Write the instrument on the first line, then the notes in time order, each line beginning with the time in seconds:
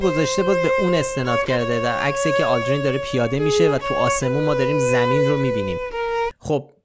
violin
0.00 C5
1.24 C#5
1.48 C5
1.58 C#5
3.36 G#4
3.80 C#5
4.21 B4
5.90 A#4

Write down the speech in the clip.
گذاشته باز به اون استناد کرده. در عکسی که آلدرین داره پیاده میشه و تو آسمون ما داریم زمین رو می‌بینیم. خب